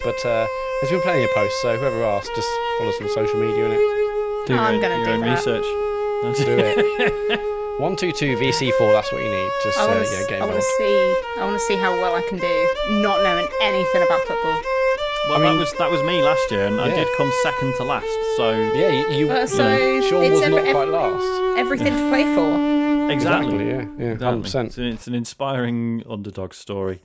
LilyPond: \new Staff \with { instrumentName = "violin" } { \time 4/4 \tempo 4 = 80 c''2. ais'4 | gis'2 ais'4 gis'4~ | gis'2. ais'8 c''8 | cis''2 c''4 ais'4~ |
ais'8 c''8 d''4 c''4 ais'8 c''8 | d''4 c''4 b'2 | a'2 g'2 | fis'4 d'2. | }